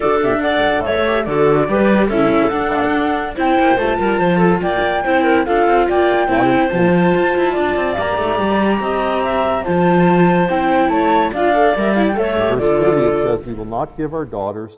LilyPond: <<
  \new Staff \with { instrumentName = "flute" } { \time 4/4 \tempo 4 = 143 d''8 e''8 fis''4 e''4 d''4~ | d''4 e''4 fis''2 | g''4 a''2 g''4~ | g''4 f''4 g''2 |
a''2. ais''4~ | ais''2. a''4~ | a''4 g''4 a''4 f''4 | e''8 f''16 g''16 e''4 d''2 | }
  \new Staff \with { instrumentName = "clarinet" } { \time 4/4 a'4 d''4 cis''4 a'4 | b'4 a'2. | c''4. ais'8 c''8 a'8 d''4 | c''8 ais'8 a'4 d''4 c''4~ |
c''2 d''2~ | d''4 dis''4 e''4 c''4~ | c''2 cis''4 d''4~ | d''4 cis''4 a'2 | }
  \new Staff \with { instrumentName = "viola" } { \time 4/4 fis'8 g'8 a'4. g'8 fis'4 | g'4 e'4 d'2 | e'4 f'2. | e'4 f'2 e'4 |
f'2. g'4~ | g'2. f'4~ | f'4 e'2 f'8 a'8 | ais'8 e'8 a'8 g'8 f'2 | }
  \new Staff \with { instrumentName = "cello" } { \time 4/4 d'2 a4 d4 | g4 cis'4 d'2 | c'8 ais8 a8 g8 f4 ais4 | c'4 d'8 c'8 ais4 c'4 |
f4 f'8 e'8 d'8 c'8 ais8 a8 | g4 c'2 f4~ | f4 c'4 a4 d'4 | g4 a4 d2 | }
>>